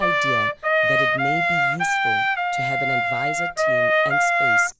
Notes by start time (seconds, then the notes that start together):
0.00 D5
0.62 D#5
1.17 F5
1.79 G5
2.36 F5
3.56 D#5
4.10 F5